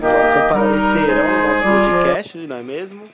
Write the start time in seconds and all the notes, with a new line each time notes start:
0.00 D#3 A#3 G4 D#5
0.52 G3 D#4 A#4
1.07 G#3 G#4 C5
1.61 G3 F4 D5
1.90 F3